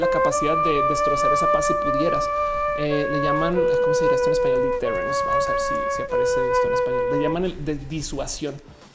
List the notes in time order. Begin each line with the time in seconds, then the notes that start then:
0.00 C5
0.30 D5
2.88 C#5
3.53 B4
4.82 C#5
6.09 B4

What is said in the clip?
la capacidad de destrozar esa paz si pudieras. Eh, le llaman, ¿cómo se dirá esto en español? Deterrence. Vamos a ver si, si aparece esto en español. Le llaman el de disuasión.